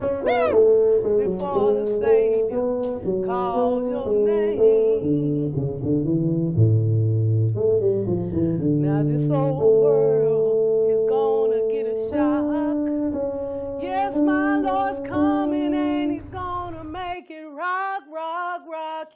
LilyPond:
\new Staff \with { instrumentName = "tuba" } { \time 4/4 \tempo 4 = 119 cis'8 b8 a4 gis8 fis8 gis4 | a4 b4 fis4 b4 | gis4 a4 d4 cis8 d8 | e4 a,2 a8 g8 |
f8 e8 d2 a4~ | a1 | d'2 cis'2 | d'4 cis'4 d'2 | }